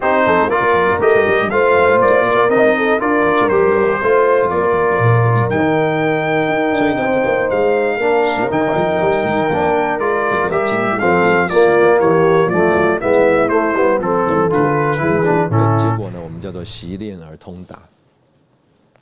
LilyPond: <<
  \new Staff \with { instrumentName = "trumpet" } { \time 4/4 \tempo 4 = 120 c''4 d''4 dis''4 f''4 | d''4 dis''4 d''4 c''4~ | c''4 d''2 g''4~ | g''2. f''4~ |
f''4 g''2. | d''4 e''4 f''4 d''4 | cis''4 d''4 e''4 c''4 | a'4 b'2 a'4 | }
  \new Staff \with { instrumentName = "horn" } { \time 4/4 g'8 a'8 ais'2 c''4~ | c''8 ais'4 a'8 ais'2 | c''4 ais'2.~ | ais'2 c''2 |
ais'1~ | ais'2 a'4 f'4 | g'4 f'4 e'2 | a'2 gis'4 e'4 | }
  \new Staff \with { instrumentName = "trombone" } { \time 4/4 dis'4 f'4 g'4 f'4~ | f'4 dis'4 f'4 g'4 | f'2. dis'4~ | dis'1 |
d'4 dis'2 d'4 | f'4 g'4 c'4 ais4~ | ais4 a4 b4 a8 b8 | c'4 f'4 e'8 d'8 cis'4 | }
  \new Staff \with { instrumentName = "tuba" } { \time 4/4 c'4 ais4 a8 g8 a4 | ais4 c'4 d'4 g4 | a4 ais4 ais,4 dis4~ | dis4 dis'8 d'8 c'8 ais8 gis4 |
ais4 dis8 f8 g8 dis8 ais4 | gis4 g4 f4 ais4 | e4 f8 fis8 gis4 a8 g8 | f8 e8 d4 e4 a,4 | }
>>